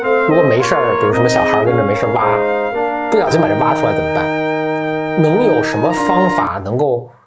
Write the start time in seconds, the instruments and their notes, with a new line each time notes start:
0.00 tuba A3, trombone C4, horn C5, trumpet F5
0.31 trumpet D#5
0.56 tuba A#3, trombone F4, horn A#4, trumpet C#5
1.11 tuba C4, trombone D#4, trumpet D#5
1.37 horn G#4
1.65 trombone C#4, tuba C#4, trumpet F5
1.93 horn A#4
2.19 tuba G#3, trombone D#4, horn C5
2.72 tuba A#3, trombone D4, horn A#4
3.26 tuba D#3, trombone D#4, trumpet G5
5.42 tuba D#4
5.70 trumpet G#5
5.90 tuba D4, trombone F4, trumpet A#5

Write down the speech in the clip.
如果没事儿，比如什么小孩跟着没事挖，不小心把这挖出来怎么办？能有什么方法能够